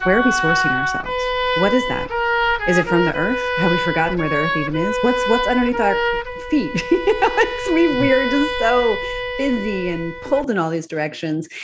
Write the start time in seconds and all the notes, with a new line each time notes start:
0.00 F#4
1.04 B4
2.09 A#4
2.59 G#4
2.85 A#4
3.13 B4
4.17 C#5
4.73 B4
5.72 A#4
6.25 B4